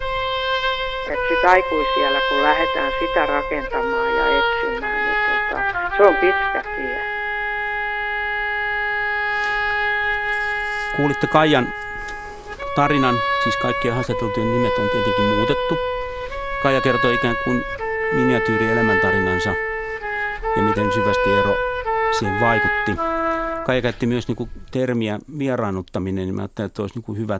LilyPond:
\new Staff \with { instrumentName = "oboe" } { \time 4/4 \tempo 4 = 81 c''4. b'8 c''2~ | c''4 ais'4. gis'4 g'16 f'16 | g'4 gis'2.~ | gis'1~ |
gis'4 cis''2 b'4~ | b'2 cis''2 | a'2. gis'8 a'8 | b'4. a'8 gis'4 e'4 | }